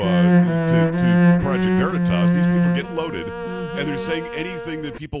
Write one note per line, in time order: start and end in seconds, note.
0.02 0.46 F3
0.46 0.93 E3
0.93 1.40 F3
1.42 1.89 F#3
1.90 2.81 F3
2.81 4.94 A#3